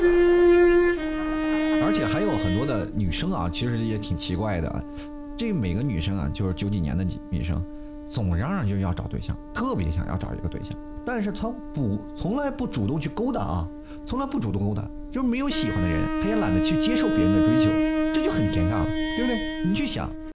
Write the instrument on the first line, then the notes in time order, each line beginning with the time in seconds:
viola
0.00 F4
0.97 D#4
2.88 D4
15.49 D#4